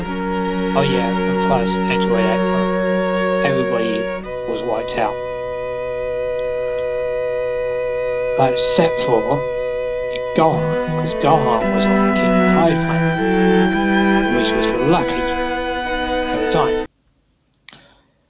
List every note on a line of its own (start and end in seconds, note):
0.00 4.23 F#3
0.00 4.21 A#4
0.00 2.13 A#4
0.06 2.15 C#4
2.13 11.61 F#4
2.13 4.23 C#5
4.23 10.55 B2
4.23 13.16 B4
4.23 11.59 D#5
10.58 11.08 B3
11.08 11.60 A3
11.60 12.14 G3
11.60 12.66 B3
11.60 12.65 E5
12.14 12.65 F#3
12.65 13.18 E3
12.65 15.82 E4
12.65 14.77 G5
13.16 13.71 F#3
13.16 13.68 A4
13.73 14.24 G3
13.73 16.33 B4
14.24 14.75 A3
14.75 16.86 B3
14.75 16.86 F#5
15.84 16.86 D#4
16.33 16.86 A4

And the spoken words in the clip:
oh yeah, and plus Android uh, everybody was wiped out. But except for Gohan, because Gohan was on the King Kai planet, which was lucky at the time.